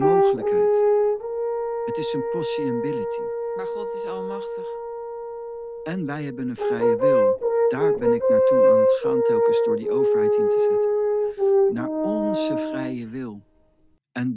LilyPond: \new Staff \with { instrumentName = "horn" } { \time 4/4 \tempo 4 = 148 g'4 gis'2 ais'4~ | ais'1~ | ais'1~ | ais'1~ |
ais'16 gis'8 ais'8 c''4 ais'4 gis'8 ais'16~ | ais'16 c''2 ais'4.~ ais'16~ | ais'16 gis'2.~ gis'8. | g'4 dis'2. | }